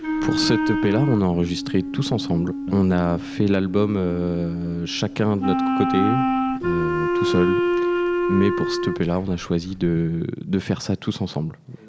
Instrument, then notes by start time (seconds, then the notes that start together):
clarinet
0.00 D#4
1.21 C#4
5.39 C4
6.60 F4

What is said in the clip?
pour cette EP-là, on a enregistré tous ensemble. On a fait l'album euh, chacun de notre côté, euh, tout seul. Mais pour cette EP-là, on a choisi de, de faire ça tous ensemble.